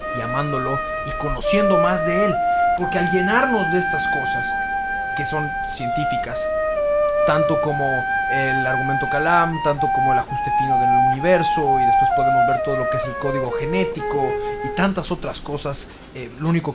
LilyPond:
\new Staff \with { instrumentName = "flute" } { \time 4/4 \tempo 4 = 129 dis''2. d''4 | dis''4 f''4 g''2~ | g''1~ | g''8 f''4 dis''4 d''4.~ |
d''8 g''2.~ g''8~ | g''8 ais''8 g''4 gis''4 g''4 | gis''4 g''4 f''4 dis''4 | cis''8 c''8 ais'4 gis'2 | }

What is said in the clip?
y amándolo y conociendo más de Él, porque al llenarnos de estas cosas que son científicas, tanto como el argumento Calam, tanto como el ajuste fino del universo, y después podemos ver todo lo que es el código genético y tantas otras cosas, eh, lo único